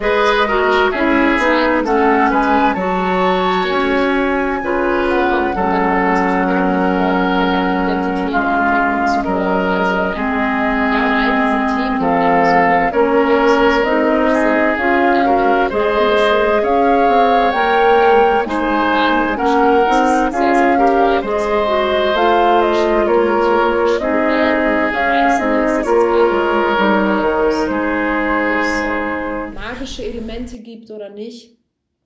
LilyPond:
<<
  \new Staff \with { instrumentName = "flute" } { \time 4/4 \tempo 4 = 65 dis''4 e''4 fis''8 gis''8 a''4 | gis''4. fis''2~ fis''8~ | fis''4 f''4 dis''2~ | dis''4 f''4 cis''4 dis''4 |
f''4 dis''4 f''4 g''4 | gis''4 fis''4 f''4 dis''4 | f''8 dis''8 cis''4 dis''4 f''8 dis''8 | cis''2 c''2 | }
  \new Staff \with { instrumentName = "oboe" } { \time 4/4 b'8 ais'8 gis'4 a'8 b'8 cis''4~ | cis''4 b'4 a'4 ais'4~ | ais'4 f'4 ais'4 gis'4~ | gis'4 a'4 ais'4. gis'8~ |
gis'8 ais'8 c''4 cis''2 | c''4 ais'4 gis'8 ais'8 c''4~ | c''4 ais'4 gis'2 | ais'2 gis'2 | }
  \new Staff \with { instrumentName = "clarinet" } { \time 4/4 gis'8 fis'8 e'8 dis'8 cis'4 fis'4~ | fis'4 f'4 cis'2~ | cis'2. c'4~ | c'2 cis'4 dis'4 |
f'8 fis'8 gis'2 ais'4 | dis'4 cis'8 dis'8 f'8 g'8 gis'8 fis'8 | f'2 dis'4 cis'8 dis'8 | f'4 dis'2. | }
  \new Staff \with { instrumentName = "bassoon" } { \time 4/4 gis4 cis'8 b8 a8 gis8 fis4 | cis'4 cis4 fis2~ | fis4 gis4 fis4 gis4~ | gis4 f4 ais4 c'4 |
cis'4 gis4 cis'8 c'8 ais4 | gis4 ais8 c'8 cis'4 gis4 | a4 ais4 c'4 cis'8 c'8 | ais8 gis8 g8 dis8 gis2 | }
>>